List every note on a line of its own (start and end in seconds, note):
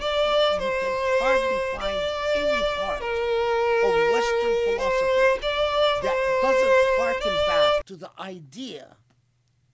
0.00 0.59 D5
0.59 1.79 C5
1.80 3.00 D5
3.00 4.78 A#4
4.78 5.38 C5
5.42 6.01 D5
6.01 7.20 C5
7.20 7.80 D5